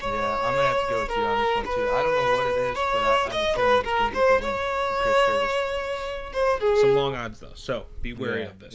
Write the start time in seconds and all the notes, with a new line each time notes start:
0.00 C#5
1.08 A#4
1.65 B4
2.74 C#5
3.32 D#5
3.56 B4
3.84 A#4
4.14 C5
4.42 C#5
6.33 C5
6.60 G#4